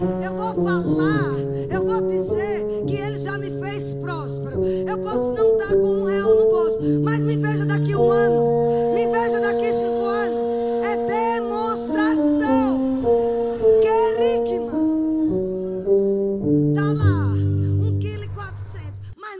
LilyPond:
\new Staff \with { instrumentName = "tuba" } { \time 4/4 \tempo 4 = 106 fis4 f8 dis8 cis4 fis4 | gis4 cis2. | fis4 b8 a8 g4 a4 | d2 ais2~ |
ais1~ | ais4 dis'8 d'8 c'4 ais4 | a4 ais4 dis'4 fis4 | g4 d4 g,2 | }